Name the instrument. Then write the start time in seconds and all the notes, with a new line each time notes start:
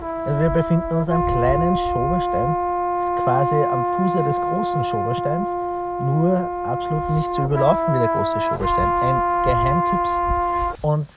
trombone
0.00 E4
1.07 F4
7.52 E4
8.60 F4